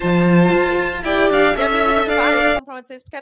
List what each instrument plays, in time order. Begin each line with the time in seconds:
0.00 cello F3, viola F4, violin C5 A5
0.52 cello F4
1.03 cello E4, viola G4, violin D5 G5
1.29 cello D4, violin F5
1.54 cello C#4, viola A4, violin E5
2.06 cello D4, violin D5 F5